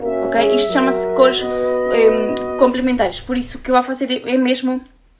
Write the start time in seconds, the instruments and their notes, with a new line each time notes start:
0.00 tuba A#3, horn C#4 F#4, flute E5
0.35 tuba G#3, horn G#4
0.67 tuba F#3, horn F#4 A#4
1.37 tuba B3, horn B4, flute D#5